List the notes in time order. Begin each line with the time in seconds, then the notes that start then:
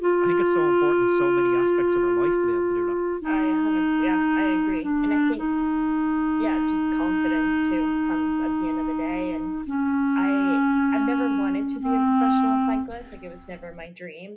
0.00 F4
3.21 D#4
4.82 D4
5.36 D#4
9.66 C#4
11.80 C4